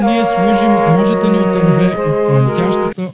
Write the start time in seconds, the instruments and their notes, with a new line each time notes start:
0.00 cello A#3, horn A#4, saxophone C#5, flute F5
0.52 cello G#3
0.95 cello F#3, flute D#5
1.93 cello G#3, horn G#4, saxophone C5
2.43 horn F#4, saxophone A#4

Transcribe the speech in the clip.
ние служим, може да ни отърве от пламтящата